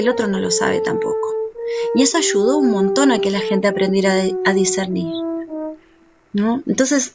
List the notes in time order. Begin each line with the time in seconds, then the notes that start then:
0.00 A#4
0.31 A4
1.55 A#4
2.12 G4
3.34 A4
3.64 G4
3.96 F#4
4.88 E4
5.47 D#4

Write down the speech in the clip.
el otro no lo sabe tampoco. Y eso ayudó un montón a que la gente aprendiera a discernir. ¿no? Entonces,